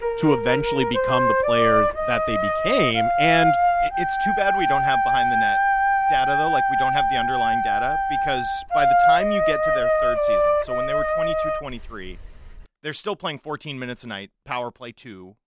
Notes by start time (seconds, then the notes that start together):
0.00 A#4
0.93 C5
1.43 D5
1.94 D#5
2.93 F5
3.89 G5
8.70 F5
9.18 D#5
10.16 D5
10.66 D#5